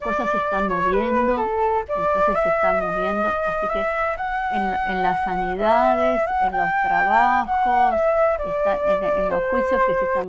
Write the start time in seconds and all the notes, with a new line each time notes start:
0.00 D5
0.69 C#5
0.92 B4
1.37 A4
1.88 D5
2.34 E5
2.80 D#5
3.69 E5
4.16 F#5
5.58 E5
6.26 F#5
6.51 G5
7.45 F#5
7.91 E5
8.38 D5
9.30 C5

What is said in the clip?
cosas se están moviendo, entonces se están moviendo, así que en, en las sanidades, en los trabajos, está, en, los juicios que se están